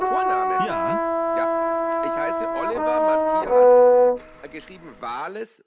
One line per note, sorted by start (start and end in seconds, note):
0.00 0.68 F#4
0.68 2.75 E4
2.76 3.45 D#4
3.47 4.16 B3